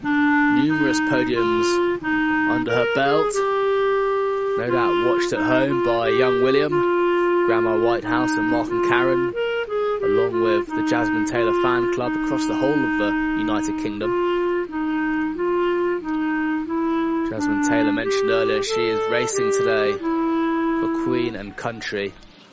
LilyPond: \new Staff \with { instrumentName = "clarinet" } { \time 4/4 \tempo 4 = 90 d'4 dis'4 f'4 dis'4 | ais'8 gis'8 g'2 f'4 | dis'8 f'8 g'4 f'2 | dis'4 f'4 ais'8 gis'8 g'8 f'8 |
dis'4 f'4 dis'2~ | dis'4 f'4 dis'4 f'4 | dis'4 e'4 d'4 g'4 | a'4 g'4 e'2 | }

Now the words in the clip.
Numerous podiums under her belt. No doubt watched at home by young William, Grandma Whitehouse and Mark and Karen, along with the Jasmine Taylor fan club across the whole of the United Kingdom. Jasmine Taylor mentioned earlier she is racing today for Queen and Country